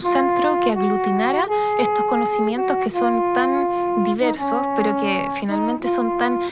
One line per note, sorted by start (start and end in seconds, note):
0.02 0.72 F4
0.72 1.45 F#4
1.45 2.52 G#4
2.52 2.88 F#4
2.89 4.16 F4
4.17 4.34 D#4
4.34 5.43 C#4
5.46 5.79 D#4
5.79 6.50 F4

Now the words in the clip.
centro que aglutinara estos conocimientos que son tan diversos, pero que finalmente son tan